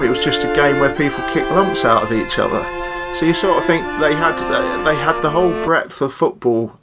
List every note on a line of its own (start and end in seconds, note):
0.00 0.96 D4
0.00 0.95 F4
0.00 0.96 A4
0.00 0.94 F5
0.94 1.90 E4
0.94 1.90 G4
0.94 3.82 C5
0.94 1.89 G5
1.90 5.68 F4
1.90 3.31 F4
1.90 5.68 A5
3.31 3.78 E4
3.83 4.27 D4
3.83 5.68 D5
4.27 4.74 C4
4.80 5.23 A#3
5.23 5.68 A3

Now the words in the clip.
It was just a game where people kick lumps out of each other. So you sort of think they had uh, they had the whole breadth of football